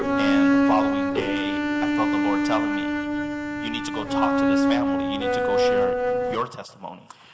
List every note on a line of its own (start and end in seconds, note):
0.00 1.15 C#4
1.19 4.05 D4
4.05 5.20 C#4
5.20 6.35 B3